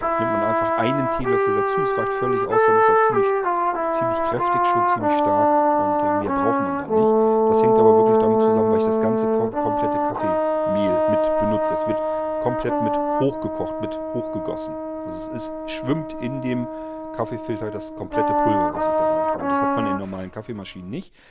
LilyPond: \new Staff \with { instrumentName = "trombone" } { \time 4/4 \tempo 4 = 96 e'2 g'2 | a'4 g'8 f'8 e'4 f'4 | d'2 cis'4 a4~ | a2.~ a16 d'8.~ |
d'16 dis'2.~ dis'8.~ | dis'16 d'4 dis'2~ dis'8.~ | dis'1~ | dis'4 d'4 dis'4 cis'4 | }